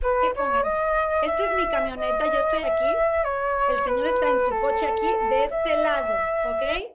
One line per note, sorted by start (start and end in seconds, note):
0.02 0.34 B4
0.35 0.63 C#5
0.63 1.26 D#5
1.26 1.90 E5
1.96 2.60 D#5
2.61 3.24 E5
3.24 3.87 C#5
3.87 4.50 B4
4.50 5.47 A4
5.50 6.79 E5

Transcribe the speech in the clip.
pongan, esta es mi camioneta, yo estoy aquí, el señor está en su coche aquí, de este lado, ¿ok?